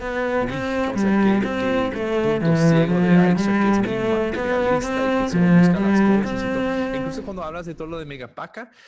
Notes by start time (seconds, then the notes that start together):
0.00 B3
0.49 C4
0.94 G3
1.43 C4
1.94 A3
2.41 E3
2.87 F3
3.35 G3
3.85 A3
4.34 B3
4.82 C4
5.32 F3
5.75 G3
6.24 C4